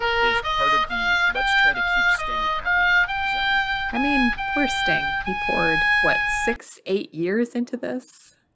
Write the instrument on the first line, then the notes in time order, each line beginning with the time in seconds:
oboe
0.00 A#4
0.43 D#5
0.89 F5
1.34 G5
1.74 F5
2.18 D#5
2.64 F5
3.07 G5
3.93 G#5
4.37 G5
5.25 G#5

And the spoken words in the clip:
is part of the let's try to keep Sting happy zone. I mean, poor Sting. He poured what six, eight years into this.